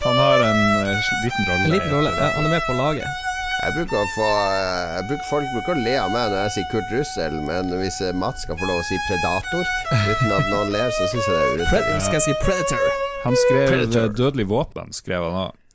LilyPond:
\new Staff \with { instrumentName = "violin" } { \time 4/4 \tempo 4 = 140 d''4 e''4 fis''4 g''4 | e''2. fis''4~ | fis''4 a''2 fis''4~ | fis''1~ |
fis''1 | gis''2 fis''4 e''4~ | e''4 dis''4 cis''4 fis''8 e''8 | dis''4 cis''2 b'4 | }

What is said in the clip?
Han har en liten rolle. En liten rolle. Ja, han er med på laget. Jeg bruker å få jeg bruker, Folk bruker å le av meg når jeg sier Kurt Russell, men hvis Mats skal få lov å si Predator uten at noen ler, så syns jeg det er urettferdig. Skal jeg si Predator? Han skrev Predator. 'Dødelig våpen', skrev han òg,